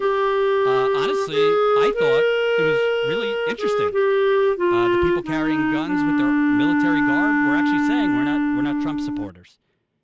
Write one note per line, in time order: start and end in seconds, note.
0.00 1.30 G4
1.31 1.93 G#4
1.93 3.56 A#4
3.58 3.90 G#4
3.92 4.57 G4
4.57 5.22 F4
5.22 5.84 D#4
5.84 9.27 D4